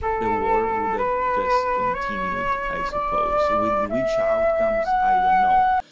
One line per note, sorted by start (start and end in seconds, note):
0.01 0.98 A4
0.98 1.94 B4
1.94 2.90 C#5
2.91 3.88 D5
3.89 4.84 E5
4.84 5.80 F#5